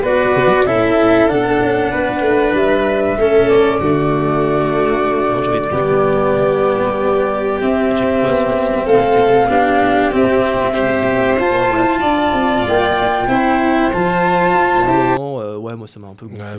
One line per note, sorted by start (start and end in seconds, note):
0.00 0.65 B3
0.00 0.66 F#4
0.00 0.63 B4
0.00 0.66 D5
0.65 1.27 C#4
0.65 1.29 E4
0.65 1.91 A4
0.65 1.29 E5
1.27 1.59 D4
1.27 3.19 D4
1.27 2.55 F#5
1.61 1.92 C#4
1.91 2.21 B3
1.91 3.17 B4
2.21 2.52 A3
2.53 3.17 G3
2.53 3.48 E5
3.17 3.80 A3
3.17 3.82 C#4
3.17 3.79 A4
3.48 7.59 D5
3.79 5.69 D3
3.79 5.71 A3
3.79 5.69 F#4
5.70 7.60 G3
5.70 7.61 B3
5.70 8.85 G4
7.61 9.48 C4
7.61 8.25 C4
7.61 8.85 E5
8.26 8.86 B3
8.85 9.48 A3
8.85 9.48 A4
8.85 10.11 F5
9.48 10.11 B3
9.48 10.11 D4
9.48 10.73 G4
10.11 10.73 C4
10.11 11.39 C4
10.11 11.39 E5
10.73 11.36 G4
10.73 11.99 C5
11.39 11.71 F4
11.39 13.28 F4
11.39 12.65 A5
11.71 12.02 E4
12.00 12.33 D4
12.00 13.26 D5
12.33 12.64 C4
12.67 13.27 A#3
12.67 13.92 G5
13.27 13.90 C4
13.27 13.91 E4
13.27 15.17 C5
13.92 14.53 F3
13.92 14.87 F4
13.92 15.17 A5
14.53 14.85 F4
14.86 15.17 E4
14.86 15.17 G4